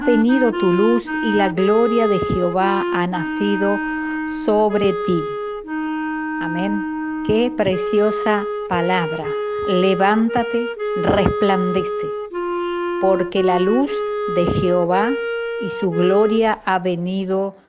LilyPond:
\new Staff \with { instrumentName = "clarinet" } { \time 4/4 \tempo 4 = 117 d'8 dis'8 f'4 dis'4 gis'4~ | gis'4 f'4 dis'2~ | dis'4 gis'2 dis'4~ | dis'2. gis'4~ |
gis'4 ais'4 gis'2 | ais'4 gis'2. | f'2 fis'4 gis'4~ | gis'4 ais'2 gis'4 | }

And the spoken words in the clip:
venido tu luz y la gloria de Jehová ha nacido sobre ti. Amén. Qué preciosa palabra. Levántate, resplandece, porque la luz de Jehová y su gloria ha venido